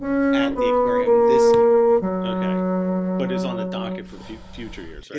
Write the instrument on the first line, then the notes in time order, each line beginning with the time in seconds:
bassoon
0.00 C#4
0.54 B3
1.04 A#3
2.00 F#3